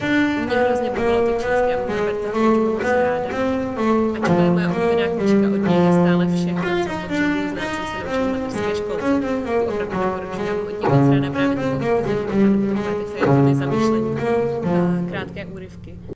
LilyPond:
\new Staff \with { instrumentName = "double bass" } { \time 4/4 \tempo 4 = 127 d'4 b4 ais4 b4 | gis4 a4 b4 c'4 | a4 f4 ais4 g4 | f2 f'8 dis'8 d'4 |
dis'4 c'4 gis4 cis'8 c'8 | ais8 gis8 fis4 gis4 cis4 | cis'8 c'8 ais8 gis8 g4 gis4 | cis4 a4 ais4 f4 | }